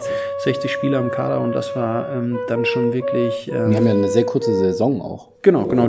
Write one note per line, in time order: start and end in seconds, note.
0.00 2.30 C#5
2.30 2.53 B4
2.54 2.99 A#4
2.99 3.45 C#5
3.48 4.39 B4
4.39 4.85 A#4